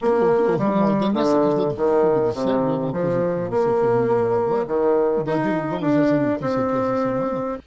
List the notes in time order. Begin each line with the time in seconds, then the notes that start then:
0.01 A#3
0.58 G3
1.13 D3
1.76 D#3
2.34 C3
2.92 F3
3.50 A#3
4.67 D#3
5.25 D#4
5.81 D4
6.41 C4